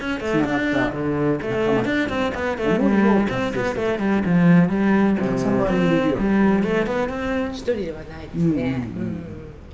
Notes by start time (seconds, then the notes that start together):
0.00 C#4
0.19 A3
0.44 D4
0.92 D3
1.41 A3
1.85 D4
2.08 C4
2.34 B3
2.58 A3
2.79 G3
3.29 C4
3.55 B3
3.75 A3
3.99 G3
4.25 F3
4.69 G3
5.19 C3
5.67 C4
6.18 G3
6.63 A3
6.86 B3
7.09 C4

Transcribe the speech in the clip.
つながった仲間っていうのが思いを達成した時っていうのはたくさん周りにいるような、一人ではないですね、